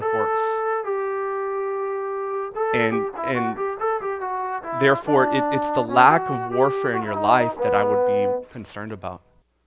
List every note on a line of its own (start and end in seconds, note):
0.00 0.84 A4
0.84 2.52 G4
2.55 2.90 A4
2.90 3.11 G4
3.16 3.35 E4
3.35 3.55 F#4
3.56 3.77 G4
3.80 4.01 A4
4.01 4.20 G4
4.20 4.62 F#4
4.63 5.05 E4
5.06 5.88 D4
5.88 6.09 C#4
6.09 6.51 F#4
6.51 6.92 G4
6.92 7.03 F#4
7.04 7.13 E4
7.13 7.55 D#4
7.58 8.42 B3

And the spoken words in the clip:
horse. And, and therefore, it, it's the lack of warfare in your life that I would be concerned about.